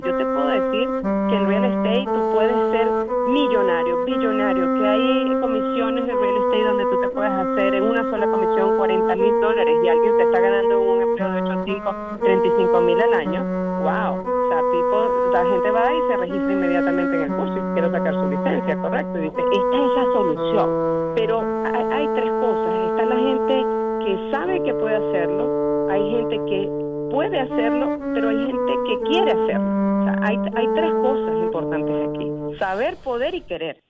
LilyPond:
\new Staff \with { instrumentName = "bassoon" } { \time 4/4 \tempo 4 = 59 c'4 g4 a4 b4 | c'2 b4 c'4 | a4 ais2 fis8 gis8 | ais4 fis4 b2 |
cis'4 fis2 b4 | e4 a2. | d2. d'8 cis'8 | b8 a8 g4 a4 d4 | }